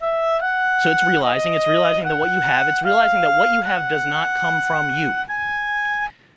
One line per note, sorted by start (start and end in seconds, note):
0.00 0.41 E5
0.41 1.22 F#5
1.22 2.03 D#5
2.03 2.84 F#5
2.84 3.63 F5
3.63 5.25 F#5
5.27 6.08 G#5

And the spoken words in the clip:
So it's realizing, it's realizing that what you have, it's realizing that what you have does not come from you.